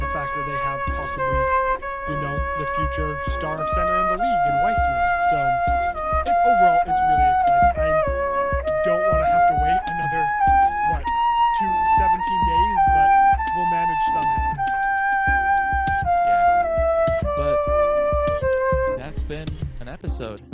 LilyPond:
\new Staff \with { instrumentName = "flute" } { \time 4/4 \tempo 4 = 101 cis''2 c''4 cis''4~ | cis''2 dis''4 f''4~ | f''2 dis''8 f''4 fis''8~ | fis''8 f''8 dis''8 cis''4 dis''4 f''8 |
fis''8 gis''4 g''8 gis''8 ais''4 a''8~ | a''8 ais''4 g''4 a''4.~ | a''8 g''2~ g''8 f''4 | e''4 d''2 c''4 | }